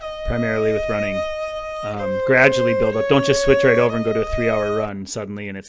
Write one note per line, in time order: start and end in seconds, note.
0.00 1.94 D#5
1.98 2.92 C5
2.92 3.89 C#5
3.89 4.86 D#5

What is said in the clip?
primarily with running. Um, gradually build up. Don't just switch right over and go to a three hour run suddenly in its